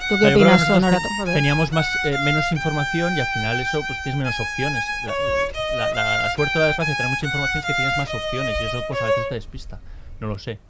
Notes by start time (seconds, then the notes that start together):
0.00 F#5
0.38 F5
0.82 A#5
1.26 G#5
1.72 F#5
2.11 F5
2.55 G5
4.23 G#5
5.07 C#5
5.54 D#5
5.94 F5
6.38 G5
6.79 G#5
7.23 F#5
7.63 F5
8.06 D#5
8.92 C#5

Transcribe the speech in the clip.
¿Tú qué O sea, opinas, nosotros Honorato? te- A ver. Teníamos más, eh, menos información y al final eso pues tienes menos opciones. La, la- la- la suerte o la desgracia de tener mucha información es que tienes más opciones y eso pues a veces te despista. No lo sé.